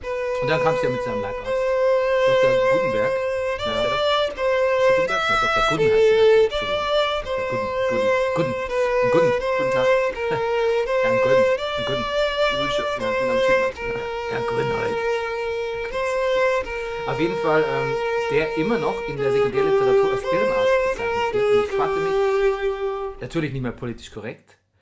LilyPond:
\new Staff \with { instrumentName = "violin" } { \time 4/4 \tempo 4 = 83 b'2 c''2~ | c''4 d''4 c''4 e''4 | a'4 d''4 c''2 | b'4 c''4 ais'4 c''4 |
d''2 c''4 ais'4~ | ais'2 c''4 ais'4~ | ais'2~ ais'8 gis'8 g'4 | c''4 ais'8 gis'8 g'2 | }